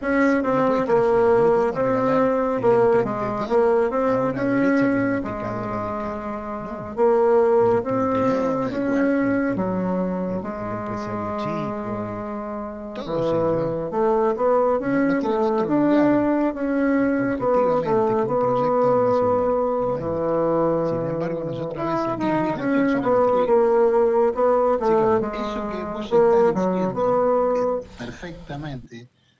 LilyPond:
\new Staff \with { instrumentName = "bassoon" } { \time 4/4 \tempo 4 = 69 cis'8 c'8 ais4 c'4 ais8 gis8 | ais8 c'8 cis'4 gis2 | ais4 c'4 cis'4 fis4 | gis2. e4 |
a8 b8 cis'8 a8 d'4 cis'4 | b8 a8 b2 e4~ | e4 e'8 dis'8 cis'8 b8 ais4 | b8 a8 gis4 ais8 fis8 b4 | }